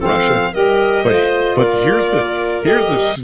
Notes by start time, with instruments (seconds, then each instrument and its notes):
0.00 tuba F3, saxophone C4, clarinet A4, violin F5
0.52 tuba G3, saxophone G4, clarinet A#4, violin D#5
1.04 tuba A3, saxophone F4, clarinet C5
1.55 tuba A#3, clarinet A#4, violin D5
2.62 tuba A3, saxophone G4, violin D#5
2.90 tuba G3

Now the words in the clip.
Russia. But but here's the here's the